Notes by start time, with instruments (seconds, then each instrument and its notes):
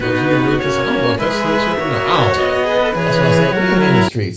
0.00 cello B3 D#4, violin F#4, clarinet B4
0.59 cello A#3 C#4, clarinet C#5
1.17 cello G#3 G#4, violin B4, clarinet E5
1.76 cello A#3 F#4, violin C#5
2.35 cello B3, clarinet D#5
2.63 cello G#4, violin B4
2.79 cello A4
2.94 cello E3 G#4, clarinet C#5
3.51 cello F#3 F#4, violin A#4
3.80 cello E4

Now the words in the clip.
know if you can really just. I don't know if that's snitching or not. I don't know. that's what I'm saying. We ain't in the street,